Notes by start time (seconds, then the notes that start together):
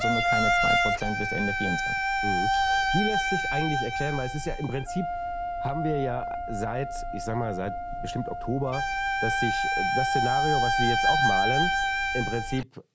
0.00 F5
1.00 G5
4.85 F5
8.72 G5